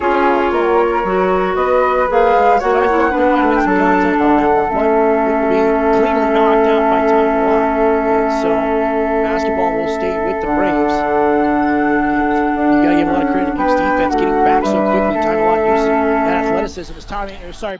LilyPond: <<
  \new Staff \with { instrumentName = "flute" } { \time 4/4 \tempo 4 = 115 cis''2. dis''4 | f''4 fis''4.~ fis''16 g''16 a''4 | fis''4 e''2.~ | e''1~ |
e''1 | fis''1~ | fis''2 g''4 fis''4 | e''1 | }
  \new Staff \with { instrumentName = "flute" } { \time 4/4 gis'4 ais'2 b'4~ | b'4 cis''4 b'4 a'4~ | a'1~ | a'1~ |
a'1~ | a'1~ | a'2 b'4 fis'4 | b'4 a'2. | }
  \new Staff \with { instrumentName = "clarinet" } { \time 4/4 f'2 fis'2 | gis'4 fis'8 e'8 d'2~ | d'4 cis'2.~ | cis'1~ |
cis'1 | d'1~ | d'1~ | d'2 cis'2 | }
  \new Staff \with { instrumentName = "bassoon" } { \time 4/4 cis'4 ais4 fis4 b4 | ais8 gis8 ais4 b8 a8 fis4 | d4 a2.~ | a1~ |
a1 | d1 | d'4 cis'4 b4 a4 | g4 a2. | }
>>